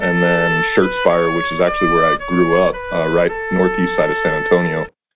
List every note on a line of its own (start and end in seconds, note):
0.00 0.81 A4
0.81 1.08 B4
1.08 1.63 C#5
1.66 2.19 D5
2.19 2.72 C#5
2.72 3.27 B4
3.28 4.89 A4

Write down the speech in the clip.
and then Schertz Fire, which is actually where I grew up, uh, right northeast side of San Antonio,